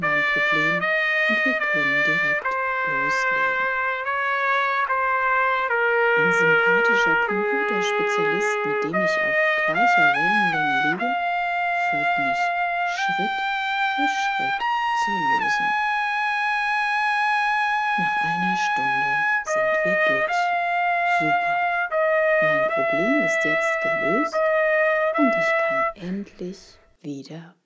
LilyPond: \new Staff \with { instrumentName = "trumpet" } { \time 4/4 \tempo 4 = 74 d''4 dis''4 d''4 c''4~ | c''4 cis''4 c''4 ais'4~ | ais'4 gis'2 dis''4 | f''8 gis''8 fis''8 f''2~ f''8 |
g''2 ais''4 gis''4~ | gis''1 | dis''4 f''2 dis''4 | e''2 dis''4 e''4 | }